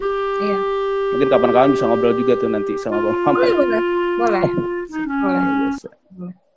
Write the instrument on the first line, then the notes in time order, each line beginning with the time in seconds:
clarinet
0.00 G4
2.88 F4
4.89 D#4
5.05 C#4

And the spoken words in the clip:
Iya. Mungkin kapan-kapan bisa ngobrol juga tuh nanti sama Pak Muhammad. Boleh, boleh. Boleh. boleh. Biasa.